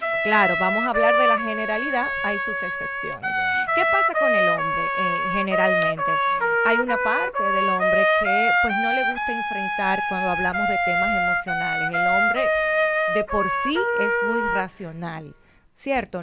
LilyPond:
\new Staff \with { instrumentName = "trumpet" } { \time 4/4 \tempo 4 = 131 e''2 d''4 cis''4~ | cis''2. fis''4 | e''4 dis''4 cis''2 | dis''4 cis''4 ais'4 b'4 |
cis''4 dis''4 f''4 g''4 | gis''2. f''4~ | f''4 fis''4 f''4 dis''4~ | dis''4 cis''4 ais'2 | }